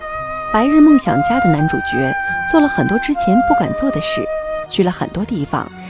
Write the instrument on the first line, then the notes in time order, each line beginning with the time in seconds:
flute
0.00 D#5
1.04 F5
1.57 G5
3.14 F5
3.62 D#5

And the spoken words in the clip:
白日梦想家的男主角做了很多之前不敢做的事，去了很多地方，